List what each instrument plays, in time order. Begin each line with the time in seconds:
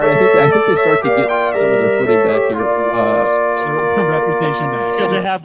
0.00 tuba A3, trombone A4, horn C#5, trumpet E5
0.50 horn D5, trumpet D5
0.76 horn C#5, trumpet E5
1.01 tuba A#3, trombone G4, horn D5, trumpet F5
1.28 trombone F4, trumpet G5
1.51 tuba G3, trombone A#4, trumpet E5
2.04 tuba A3, trombone A4, horn C#5
2.31 trombone G4
2.53 tuba A#3, trombone F4, horn D5, trumpet D5
3.57 horn A#4